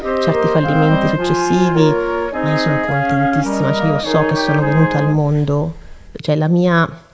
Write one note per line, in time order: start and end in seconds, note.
0.00 0.31 C4
0.00 0.58 G4
0.00 1.76 C5
0.00 0.57 D#5
0.31 0.59 A#3
0.60 0.88 G#3
0.60 1.17 C4
0.60 0.87 F5
0.87 1.15 G3
0.87 1.15 D#5
1.15 1.72 F3
1.15 2.30 F4
1.15 1.75 G#5
1.73 2.30 A#3
1.73 2.32 A#4
1.73 2.32 C#5
2.30 2.87 C4
2.30 2.88 D#4
2.30 3.44 G#4
2.30 2.87 D#5
2.87 3.44 C#4
2.87 3.74 C#4
2.87 3.45 F5
3.44 4.01 G3
3.44 4.01 A#4
3.44 4.04 D#5
3.75 4.02 A#3
4.02 4.61 D#3
4.02 5.16 D#4
4.02 4.33 G#4
4.02 4.58 C#5
4.34 4.61 G4
4.58 5.18 G#3
4.58 5.18 G#4
4.58 5.16 C5